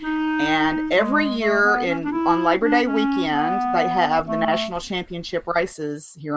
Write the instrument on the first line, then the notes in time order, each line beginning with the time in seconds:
clarinet
0.00 D#4
0.93 G#3
1.38 A3
1.62 B3
1.86 C#4
2.02 D4
2.11 E4
2.59 D4
2.82 C#4
3.28 B3
4.24 A3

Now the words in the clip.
And every year in on Labor Day weekend, they have the national championship races here